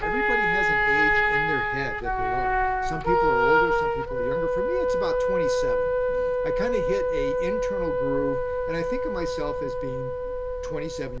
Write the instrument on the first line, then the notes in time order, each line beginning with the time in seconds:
oboe
0.00 G#4
2.02 F#4
3.04 A#4
4.06 B4